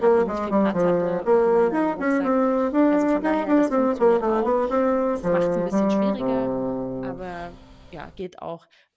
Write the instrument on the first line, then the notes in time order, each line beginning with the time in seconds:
bassoon
0.00 A#3
0.27 G#3
0.50 G3
0.73 F3
1.25 A#3
1.71 D#4
1.99 C#4
2.23 C4
2.71 D4
3.22 D#4
3.47 D4
3.70 C4
3.99 A#3
4.20 A3
4.44 B3
4.69 C4
5.23 F3
5.70 G3
6.17 C3